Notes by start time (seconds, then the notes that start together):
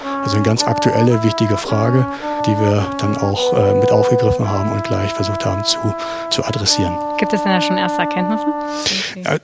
0.00 C#4
0.58 D4
1.09 E4
1.67 C#4
2.19 D4
2.78 C#4
3.33 B3
4.43 E4
6.66 D4